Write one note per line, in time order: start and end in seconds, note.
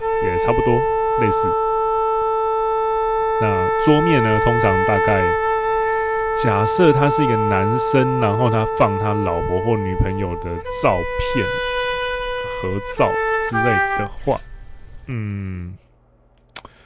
0.00 10.64 A4
10.64 12.95 B4
12.97 13.52 A4
13.52 14.10 G4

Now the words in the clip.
也差不多类似。那桌面呢，通常大概。假设他是一个男生，然后他放他老婆或女朋友的照片、合照之类的话，嗯，